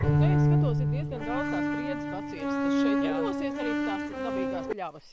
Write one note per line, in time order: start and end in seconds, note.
0.02 1.19 D3
1.19 2.36 D4
2.36 3.54 C#4
3.54 4.11 D4
4.11 4.70 C4